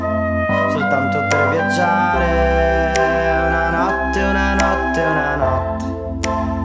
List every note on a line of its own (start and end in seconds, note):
0.00 0.77 D#5
0.79 1.56 F5
1.57 3.87 G5
3.87 5.41 G#5